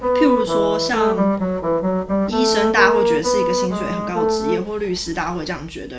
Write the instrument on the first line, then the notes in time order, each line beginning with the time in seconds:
bassoon
0.00 B3
0.46 E3
0.91 A3
1.15 G3
1.39 F#3
1.61 E3
1.81 F#3
2.08 G3
2.30 A3
2.75 A#3
3.22 B3
3.69 G#3
4.13 A3